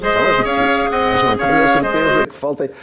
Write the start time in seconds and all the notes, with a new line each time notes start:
0.00 G#3 G#4 C5 D#5
0.44 C#4 C#5 F5
0.89 C4 D#5 F#5
1.37 C#4 C#5 F5
1.81 G#3 C5 D#5
2.05 F#4